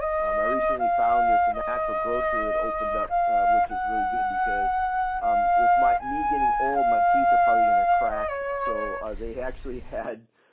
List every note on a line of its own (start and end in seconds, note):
0.00 0.77 D#5
0.78 1.53 F5
1.53 3.07 D#5
3.09 3.66 F5
3.68 5.21 F#5
5.21 5.98 F5
5.99 6.74 G#5
6.74 8.09 F5
8.09 8.28 D#5
8.28 9.05 C#5